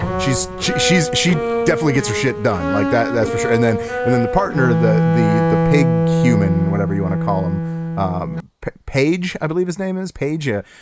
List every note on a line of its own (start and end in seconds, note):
0.00 0.64 F#3
0.64 1.29 B3
1.31 1.94 A#3
1.94 2.57 G#3
2.57 3.21 C#4
3.23 3.87 A#3
3.87 4.52 B3
4.52 8.39 E3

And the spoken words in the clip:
she's she, she's she definitely gets her shit done like that that's for sure and then and then the partner the the the pig human whatever you want to call him um P- Pey'j i believe his name is Pey'j yeah